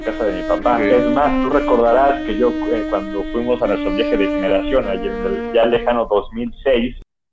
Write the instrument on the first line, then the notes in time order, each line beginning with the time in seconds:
viola
0.00 D#4
0.63 D4
1.22 C4
1.51 D4
1.85 D#4
3.63 D4
4.81 A#3